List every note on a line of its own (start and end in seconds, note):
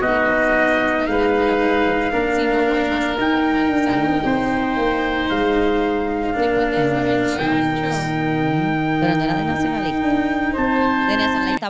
0.00 1.06 B3
0.00 2.11 D#4
0.00 1.05 F#4
0.00 1.06 D#5
1.06 2.12 G#3
1.06 2.12 B4
1.06 3.16 F5
2.11 3.17 A#3
2.11 3.16 D4
2.11 4.23 A#4
3.17 3.68 D#4
3.17 6.34 D#4
3.17 5.29 G5
3.68 4.20 D4
4.24 4.76 C4
4.24 6.34 C5
4.76 5.29 A#3
5.29 6.35 G#3
5.29 7.38 F5
6.34 7.38 A#3
6.34 7.39 D4
6.34 10.52 A#4
7.38 9.48 D#3
7.38 11.57 D#4
7.38 10.54 G5
9.50 10.02 D#4
10.02 10.54 D4
10.52 11.57 C4
10.52 11.57 C5
10.52 11.57 A5